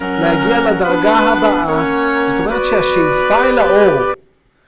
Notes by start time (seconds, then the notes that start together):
0.00 F#3 C#4 A#4 F#5
0.83 B3 D4 B4
1.66 A#3 C#4 C#5
2.48 B3 F#4 B4 D5
3.32 G4